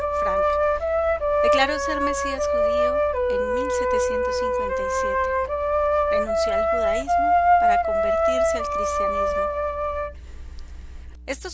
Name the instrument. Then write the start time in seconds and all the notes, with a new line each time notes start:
flute
0.00 D5
0.79 E5
1.20 D5
1.58 C#5
2.37 D5
3.13 B4
4.69 C5
5.48 D5
6.26 E5
7.06 F5
7.82 E5
8.58 D5